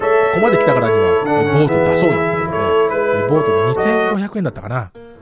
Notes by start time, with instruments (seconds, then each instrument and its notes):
0.00 tuba A3, trombone A4, horn C#5, trumpet E5
0.43 tuba G#3, trombone E4, horn B4
0.84 tuba A3, horn A4, trumpet C#5
1.21 tuba D3, trombone D4, trumpet F#5
1.45 trombone C#4
1.65 tuba E3, trombone B3, horn G#4, trumpet E5
2.09 trombone E4
2.50 tuba A3, horn A4, trumpet C#5
2.89 tuba G#3, trumpet B4, horn B4
3.33 tuba A3, horn A4, trumpet C#5
3.75 tuba F#3, trombone F#4, trumpet D#5